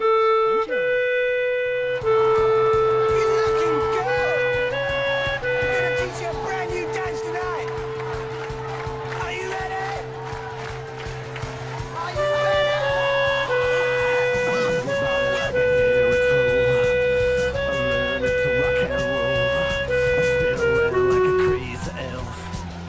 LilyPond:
\new Staff \with { instrumentName = "clarinet" } { \time 4/4 \tempo 4 = 89 a'4 b'2 a'4~ | a'2 b'4 cis''4 | b'4 a'2.~ | a'1~ |
a'2 d''4 cis''4 | b'2 cis''4 b'4~ | b'2 cis''4 b'4 | cis''4. b'4 ais'8 fis'4 | }